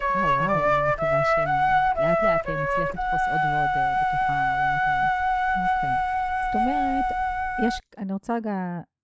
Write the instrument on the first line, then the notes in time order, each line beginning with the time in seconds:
flute
0.00 C#5
0.47 D5
0.97 E5
1.45 F#5
1.94 E5
2.44 C#5
2.95 F#5